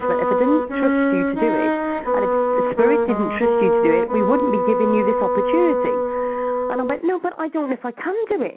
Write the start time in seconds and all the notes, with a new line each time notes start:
0.00 B3
0.69 C#4
1.35 D#4
2.04 B3
2.76 A#3
3.07 G#3
3.40 A#3
4.07 B3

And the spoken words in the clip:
She went if i didn't trust you to do it and if spirit didn't trust you to do it we wouldn't be giving you this opportunity. And i went no but i don't know if i can do it.